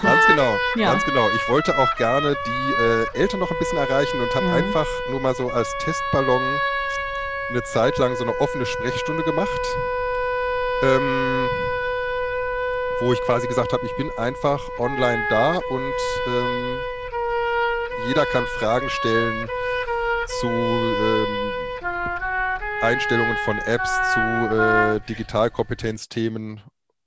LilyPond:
\new Staff \with { instrumentName = "oboe" } { \time 4/4 \tempo 4 = 77 a'8 b'8 cis''4 e''8 dis''8 cis''4 | b'2. cis''4~ | cis''2 b'2~ | b'1~ |
b'2. gis'4 | b'2 ais'4 b'4 | cis''4 b'8 ais'8 b'2 | f'8 fis'8 gis'4. fis'4 f'8 | }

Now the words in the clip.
Ganz genau, ja. ganz genau. Ich wollte auch gerne die äh, Eltern noch ein bisschen erreichen und habe ja. einfach nur mal so als Testballon eine Zeit lang so eine offene Sprechstunde gemacht, ähm, wo ich quasi gesagt habe, ich bin einfach online da und ähm, jeder kann Fragen stellen zu ähm, Einstellungen von Apps, zu äh, Digitalkompetenzthemen